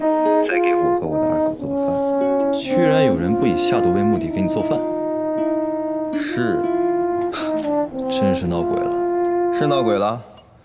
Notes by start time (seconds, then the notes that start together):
0.00 D#4
0.50 F4
1.03 D#4
1.59 C#4
2.63 C4
3.16 F4
4.22 D#4
6.28 F4
7.36 D#4
7.62 D4
7.91 C4
8.42 F4